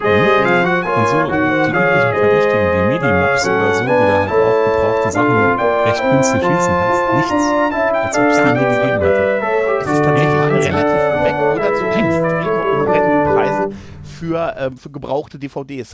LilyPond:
<<
  \new Staff \with { instrumentName = "trumpet" } { \time 4/4 \tempo 4 = 140 dis''4 f''8 fis''8 gis''4 fis''4 | f''4 dis''2 f''4 | fis''4 gis''4 a''2 | f''4 g''2 a''4~ |
a''4 ais''4 a''8 g''8 f''4 | g''4 e''2 d''4~ | d''8 e''8 fis''2 e''4~ | e''8 d''8 cis''4 d''4 b'4 | }
  \new Staff \with { instrumentName = "horn" } { \time 4/4 c''2 cis''4. c''8 | cis''4 c''2 cis''4 | a'4 b'4 cis''2 | a'4 d''4 c''2~ |
c''4 d''4 e''4 d''4~ | d''2 cis''4 a'4~ | a'4 d''4. cis''8 b'8 a'8 | b'4 a'2~ a'8 g'8 | }
  \new Staff \with { instrumentName = "trombone" } { \time 4/4 gis'4. fis'8 f'4 fis'4 | gis'1 | cis'4 d'4 e'2 | f'2 e'4 f'4~ |
f'2 e'4 a'4 | g'4 b'4 a'8 g'8 fis'4~ | fis'8 g'8 a'4 d'4 e'4~ | e'2 d'2 | }
  \new Staff \with { instrumentName = "tuba" } { \time 4/4 gis8 g8 f4 ais4 dis4 | f8 fis8 gis2 cis4 | fis4 b4 a2 | d'8 c'8 ais4 c'4 f4 |
f'8 e'8 d'4 cis'4 d'4 | b4 g4 a4 d4~ | d4 d'8 cis'8 b8 a8 gis8 fis8 | e4 a8 g8 fis8 d8 g4 | }
>>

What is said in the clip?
Ja? Mhm. Und so die üblichen Verdächtigen wie Medimobs oder so, wo du halt auch gebrauchte Sachen recht günstig schießen kannst, nichts. Als ob es die nie nichts, ne? gegeben ne? hätte. Es ist tatsächlich nee, relativ weg oder zu extrem horrenden Preisen für, ähm, für gebrauchte DVDs.